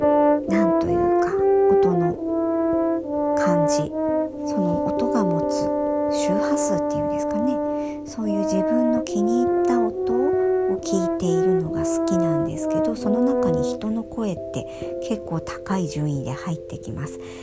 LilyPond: \new Staff \with { instrumentName = "horn" } { \time 4/4 \tempo 4 = 139 d'4 e'4 f'4 g'4~ | g'8 f'8 e'2 d'4~ | d'4 dis'4 d'2~ | d'1~ |
d'2. dis'4~ | dis'4 f'2 fis'4~ | fis'4 e'4 fis'4 e'4~ | e'4 dis'4 b2 | }